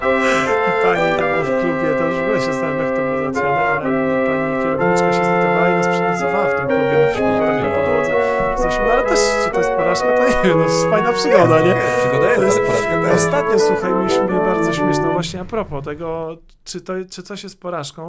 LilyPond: <<
  \new Staff \with { instrumentName = "trumpet" } { \time 4/4 \tempo 4 = 126 e''4 f''4 g''8 f''8 e''4~ | e''2. f''4 | e''2 f''2~ | f''2 g''4 gis''8 fis''8 |
e''2 dis''4 e''4 | fis''8 e''8 dis''4 cis''2 | dis''2 e''4. d''8 | cis''8 b'8 a'4 d''2 | }
  \new Staff \with { instrumentName = "horn" } { \time 4/4 c''2 d''4 c''4~ | c''2. gis'8 ais'8 | c''1~ | c''4 cis''2 dis''4 |
cis''2 b'2 | cis''4 b'2 ais'4 | b'2. gis'4 | a'4 e'4 d'8 e'8 fis'4 | }
  \new Staff \with { instrumentName = "trombone" } { \time 4/4 g'4 a'4 g'2~ | g'2. f'4 | g'2 a'2~ | a'4 gis'4 ais'4 gis'4~ |
gis'4 fis'2 gis'4 | fis'2 gis'4 fis'4~ | fis'2 e'2~ | e'8 d'8 c'8 b8 a4 d'4 | }
  \new Staff \with { instrumentName = "tuba" } { \time 4/4 c'4 a4 b4 c'4~ | c'2. cis'4 | c'2 f2~ | f4 cis'4 c'8 ais8 c'4 |
cis'8 b8 ais4 b8 ais8 gis4 | ais4 b4 e4 fis4 | b,4 b8 a8 gis4 e4 | a4. g8 fis8 e8 d8 e8 | }
>>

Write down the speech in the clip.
I pani, to było w klubie, to już w ogóle się zastanawiam, jak to było załatwione, ale pani kierowniczka się zlitowała i nas przenocowała w tym klubie. My w śpiworach na podłodze przestaliśmy, no ale też, czy to jest porażka, to nie wiem, no fajna przygoda, jest, nie? okej, przygoda jest, jest- ale porażka też. Ostatnio, słuchaj, mieliśmy bardzo śmieszną właśnie a propos tego, czy, to, czy coś jest porażką.